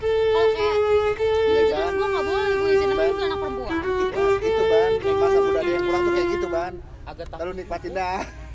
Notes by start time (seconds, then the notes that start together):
0.00 A4
0.57 G#4
1.18 A4
1.75 G4
3.68 E4
3.83 F#4
4.14 G4
4.41 A4
5.02 G4
5.60 F4